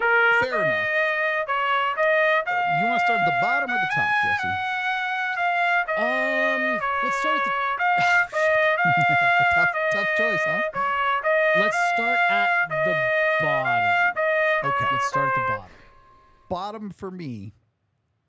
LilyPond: \new Staff \with { instrumentName = "trumpet" } { \time 4/4 \tempo 4 = 123 ais'4 dis''2 cis''4 | dis''4 f''2~ f''8 fis''8 | gis''4 fis''2 f''4 | dis''2 cis''2 |
f''4 dis''4 f''2 | dis''2 cis''4 dis''4 | f''2 dis''2 | f''4 dis''4 cis''4 c''4 | }